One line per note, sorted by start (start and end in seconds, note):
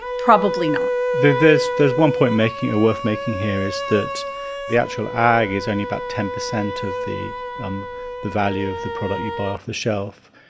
0.00 2.40 B4
2.40 4.80 C#5
4.81 8.37 B4
8.37 9.57 A#4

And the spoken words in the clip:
Probably not. There's there's one point making or worth making here is that the actual ag is only about ten percent of the um, the value of the product you buy off the shelf,